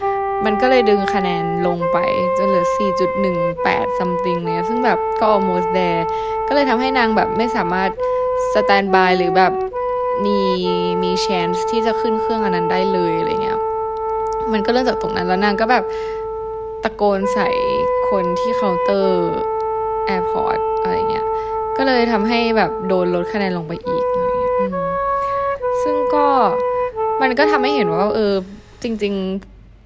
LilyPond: \new Staff \with { instrumentName = "saxophone" } { \time 4/4 \tempo 4 = 68 g'2 c''2 | b'4 a'2.~ | a'4 b'4 fis'4 b'4 | a'1~ |
a'2.~ a'8 b'8~ | b'4. a'2~ a'8~ | a'2. b'4 | cis''4 b'4. a'8 gis'4 | }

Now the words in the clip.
มันก็เลยดึงคะแนนลงไปจนเหลือ 4.18 something เนี่ยซึ่งแบบก็ almost there ก็เลยทำให้นางแบบไม่สามารถ stand by หรือแบบ มี มี chance ที่จะขึ้นเครื่องอันนั้นได้เลยอะไรเงี้ย มันก็เริ่มจากตรงนั้นแล้วนางก็แบบตะโกนใส่คนที่เคาน์เตอร์ airport อะไรเงี้ย ก็เลยทำให้แบบโดนลดคะแนนลงไปอีกอะไรเงี้ย อืมซึ่งก็มันก็ทำให้เห็นว่า เออจริง ๆ